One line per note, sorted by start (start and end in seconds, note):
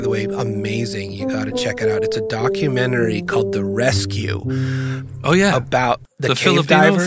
0.00 1.19 G3
1.19 1.49 C4
1.51 1.78 B3
1.78 2.38 A3
2.39 2.97 G3
2.97 3.26 F3
3.30 3.89 G3
3.89 4.44 G2
4.44 5.03 C3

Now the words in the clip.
the way amazing. You got to check it out. It's a documentary called the rescue. Oh yeah, about the, The cave Filipino divers.